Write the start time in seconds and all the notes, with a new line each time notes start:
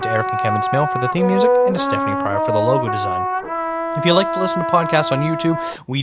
0.00 F#4
1.16 B3
1.75 C#4
2.31 D#4
2.86 F#4
3.44 E4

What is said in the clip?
to Eric and Kevin Smale for the theme music and to Stephanie Pryor for the logo design. If you like to listen to podcasts on YouTube, we